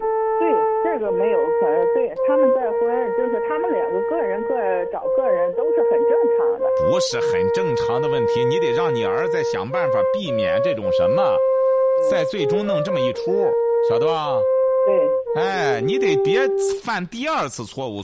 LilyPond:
\new Staff \with { instrumentName = "horn" } { \time 4/4 \tempo 4 = 114 a'2 ais'2 | c''4 ais'2.~ | ais'4. c''4 ais'4.~ | ais'8 c''4 ais'2~ ais'8~ |
ais'2~ ais'8 c''4 cis''8~ | cis''8 c''2. gis'8 | d''8 c''8 ais'2 c''4~ | c''4 ais'8 gis'8 g'2 | }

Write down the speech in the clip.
对，这个没有可对他们再婚，就是他们两个个人各找个人都是很正常的。不是很正常的问题，你得让你儿子想办法避免这种什么，在最终弄这么一出，晓得吧？对，哎，你得别犯第二次错误。